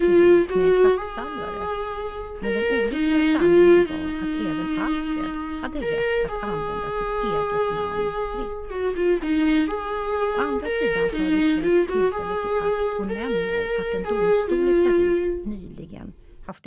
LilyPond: \new Staff \with { instrumentName = "viola" } { \time 4/4 \tempo 4 = 124 f'4 fis'4 gis'2~ | gis'4 ais'4 dis'4 f'4 | dis'1 | ais'4 gis'2.~ |
gis'2 fis'8 f'8 dis'4 | gis'2 ais'4 dis'4 | f'8 fis'8 gis'2 ais'4~ | ais'4 gis'4 f'2 | }